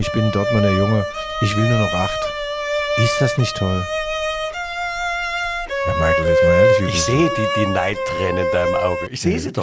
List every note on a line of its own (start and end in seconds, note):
0.02 1.14 D5
1.14 2.24 D#5
2.24 3.37 D5
3.39 4.52 D#5
4.53 5.66 F5
5.69 6.23 C#5
6.23 6.79 C5
6.79 7.92 C#5
7.93 9.07 C5